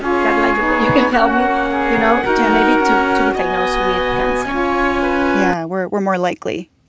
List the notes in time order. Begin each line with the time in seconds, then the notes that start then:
0.00 C#4 F4 G#4 C#5
0.56 B3 D#4
1.11 A#3 C#4 F#4 F#5
1.71 G#4
2.23 D#4 F#4 A#4
2.79 C#4
3.33 B3 D#5 G#5
4.45 C#4 F4 C#5
5.02 B4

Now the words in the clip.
Carla, you, you can help me, you know, to yeah. maybe to, to be diagnosed with cancer. Yeah, we're, we're more likely